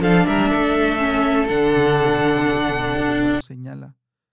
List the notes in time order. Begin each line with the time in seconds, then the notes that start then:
0.00 F3 D4 A4 F5
0.26 G3 A#4 E5
0.49 A3 A4
0.98 C#4
1.48 D3 D4 F#5
2.94 D4